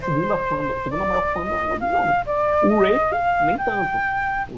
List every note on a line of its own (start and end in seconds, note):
0.01 0.90 C5
0.90 1.34 D5
1.34 1.79 D#5
1.80 2.24 F5
2.26 2.68 D5
2.68 3.12 D#5
3.12 3.56 F5
3.57 4.47 G5